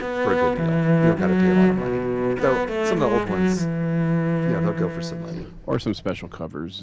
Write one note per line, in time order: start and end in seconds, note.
0.00 0.57 B3
0.57 1.17 E3
1.18 1.76 F#3
1.76 2.36 B2
2.39 2.68 B3
2.68 2.97 A3
2.97 3.27 G#3
3.27 3.56 F#3
3.56 5.36 E3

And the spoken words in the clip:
for a good deal. You don't got to pay a lot of money. Though some of the old ones, you know, they'll go for some money. Or some special covers.